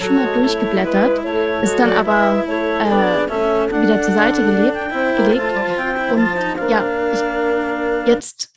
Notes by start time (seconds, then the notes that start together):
0.00 F#3 F#4 A4 C#5
0.23 G#3
0.40 A3 E4
0.82 G#3 B4
1.23 A3 A4 C#5
1.64 G#3 F#4
1.82 F#3 D5
2.02 G#3 E4 B4 E5
2.46 A3 A4 C#5
2.88 B3 D4 D5
3.08 G#4
3.28 A3 C#4 A4 E5
3.70 D4 F#5
4.14 D3
4.52 D4
4.73 G5
4.90 C4 E4 C5
5.16 A#3
5.33 A3 F4 A5
5.54 G3
5.66 F3
5.76 C4 G5
5.96 E4
6.16 F3 F4 A5
6.36 D#4
6.55 A#3 D4 F5
6.98 A#4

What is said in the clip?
schon mal durchgeblättert, ist dann aber äh, wieder zur Seite gelebt, gelegt und ja, ich jetzt